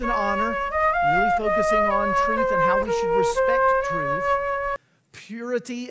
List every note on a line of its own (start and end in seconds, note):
0.02 0.71 C#5
0.71 0.92 D#5
0.92 1.40 F5
1.42 1.90 D#5
1.90 2.37 C#5
2.37 2.84 C5
2.86 3.34 A#4
3.35 3.81 C5
3.81 4.76 C#5